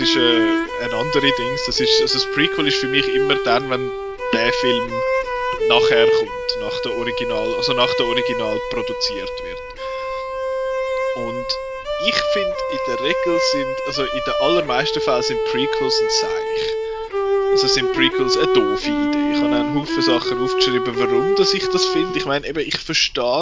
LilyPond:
\new Staff \with { instrumentName = "violin" } { \time 4/4 \tempo 4 = 86 e'4 b'4. a'8 g'4~ | g'2 b'4 c''8 b'8 | a'4 b'2.~ | b'2 c''2~ |
c''4 d''4 c''2 | d''4 a'2.~ | a'8 g'4 fis'16 e'16 fis'4 d'4~ | d'8 e'8 fis'4 g'4 fis'4 | }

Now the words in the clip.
ist äh, ein anderes Ding. Das, ist, also das Prequel ist für mich immer dann, wenn der Film nachher kommt, nach der Original, also nach der Original produziert wird. Und ich finde, in der Regel sind, also in den allermeisten Fällen sind Prequels ein Seich. Also sind Prequels eine doofe Idee. Ich habe einen Haufen Sachen aufgeschrieben, warum dass ich das finde. Ich meine, eben, ich verstehe